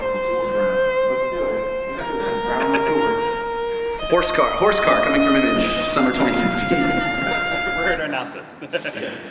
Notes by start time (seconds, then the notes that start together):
0.00 C5
1.99 A#4
3.99 D#5
5.97 F5